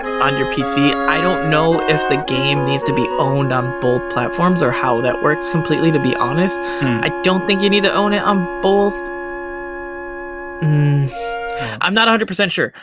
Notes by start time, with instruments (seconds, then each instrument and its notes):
0.00 bassoon C4, clarinet G#4, oboe D#5, flute G#5
0.56 bassoon C#4, oboe C#5, flute F5
1.68 bassoon D#4, clarinet F#4, oboe C5, flute F#5
2.23 bassoon C#4, clarinet F4, oboe C#5, flute G#5
2.52 bassoon B3
2.78 bassoon A#3, clarinet F#4, flute A#5
3.07 bassoon B3
3.34 bassoon C#4, clarinet F4, flute G#5
11.10 clarinet A#4, flute F5